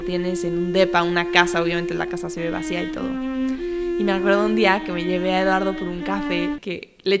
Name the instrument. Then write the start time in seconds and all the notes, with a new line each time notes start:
viola
0.00 F4
2.36 D#4
2.97 C4
3.58 F4
4.75 D#4
6.00 D4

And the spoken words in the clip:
tienes en un depa, una casa, obviamente la casa se ve vacía y todo. Y me acuerdo un día que me llevé a Eduardo por un café, que le